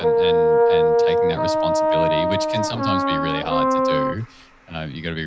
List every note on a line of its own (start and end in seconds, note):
0.00 1.35 A#3
1.35 2.75 D#4
2.76 3.46 C#4
3.47 4.17 C4